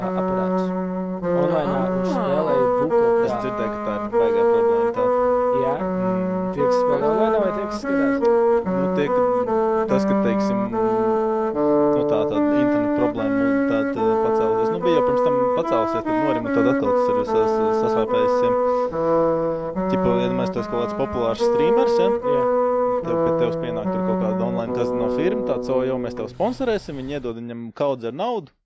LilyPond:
\new Staff \with { instrumentName = "bassoon" } { \time 4/4 \tempo 4 = 73 fis4. f8 fis4 b8 ais8 | gis4 ais4 b4 fis4 | b8 a8 gis8 cis'8 ais8 fis8 b8 a8 | g4 a4 d4 d'4 |
cis'4 a4 b4 e'8 dis'8 | cis'8 b8 a4 b4 e4 | fis4 gis4 ais4 b4 | e4 fis4 b,2 | }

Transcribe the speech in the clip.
aparātus. Online Ah. viņš spēlēja Book of Es dzirdēju, ka tā ir baigā problēma tāda. Jā, Mm. tie, kas spēlē online, vai tie, kas skatās? Nu, tie, ka tas, ka, teiksim, nu, tā, tāda interneta problēma tāda pacēlusies. Nu, bija jau pirms tam pacēlusies, tad norim un tad atkal tas ir sas, sasāpējis. Tipo, tu esi kaut kāds populārs streamers, ja? Jā. Tev pie tevis pienāk tur kaut kāda online kazino firma, tāds, o, jau mēs tev sponsorēsim, viņi iedod viņam kaudzi ar naudu.